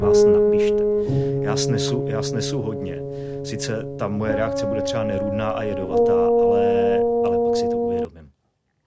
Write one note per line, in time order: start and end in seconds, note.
0.00 1.05 G#3
1.08 4.25 C#3
4.25 5.85 C#4
5.91 8.05 A#3